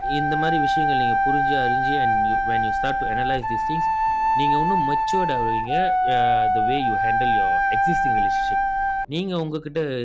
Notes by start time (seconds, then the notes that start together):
0.00 G5
3.41 A5
5.66 F#5
6.78 G5